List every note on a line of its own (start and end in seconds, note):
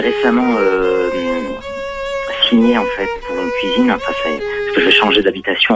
0.01 0.39 G#4
0.39 0.79 A#4
0.83 1.61 C5
1.61 2.60 C#5
2.60 2.98 B4
2.98 3.18 A#4
3.21 3.98 B4
3.98 4.38 C#5
4.38 5.18 G#4